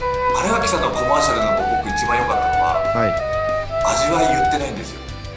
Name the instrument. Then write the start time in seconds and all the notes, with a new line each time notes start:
flute
0.00 B4
0.44 C#5
0.93 D#5
1.37 E5
1.59 F#5
1.84 G#5
2.30 F#5
2.73 E5
3.19 D#5
3.69 E5
4.14 F#5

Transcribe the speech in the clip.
新垣さんのコマーシャルの僕一番良かったのははい。味わい言ってないんですよ。